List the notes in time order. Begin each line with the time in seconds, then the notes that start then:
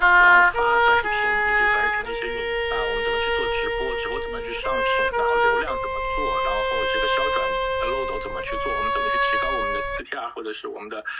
0.00 F4
0.53 A#4
1.03 G#4
2.05 A#4
4.62 C5
5.12 A#4
5.66 C5
8.46 C#5